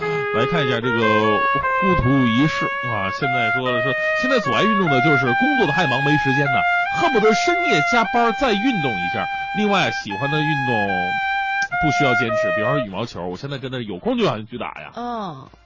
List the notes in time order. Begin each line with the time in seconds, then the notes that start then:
0.00 G#4
0.82 A#4
1.01 C5
1.21 C#5
1.62 C5
2.01 C#5
3.21 F5
3.65 D#5
4.43 C#5
4.85 F5
5.26 G5
5.65 G#5
6.45 F5
6.85 G5
7.24 F5
8.04 G5
10.09 G#5
10.87 G5
11.70 F5
12.27 D#5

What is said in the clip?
来看一下这个呼图仪式啊，现在说了说，现在阻碍运动的就是工作的太忙没时间呢，恨不得深夜加班再运动一下。另外喜欢的运动，不需要坚持。比方说羽毛球，我现在真的是有空就想去打呀，嗯，